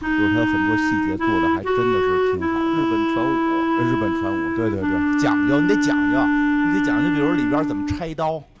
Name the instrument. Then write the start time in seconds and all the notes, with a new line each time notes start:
clarinet
0.01 D#4
1.17 E4
1.63 F#4
2.38 E4
4.79 D4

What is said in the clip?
就是它很多细节做的还真的是挺好的。日本传武，呃日本传武，对对对，讲究，你得讲究，你得讲究，比如里边怎么拆刀，